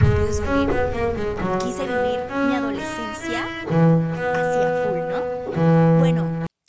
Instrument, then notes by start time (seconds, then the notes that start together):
double bass
0.01 G#3
0.45 C#4
0.71 B3
0.92 A#3
1.16 G#3
1.41 F#3
1.85 B3
2.29 C#4
2.77 D#4
3.21 E4
3.69 E3
4.15 B3
5.55 E3